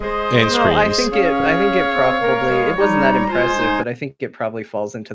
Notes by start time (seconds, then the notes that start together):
0.00 G#3 G#4 C5 D#5
1.11 C#4 C#5 F5
1.93 C4
2.20 A#3 A#4
2.48 G#3
2.76 G3 D#4 A#5
3.28 G#3 F4 C5 G#5
3.54 D#4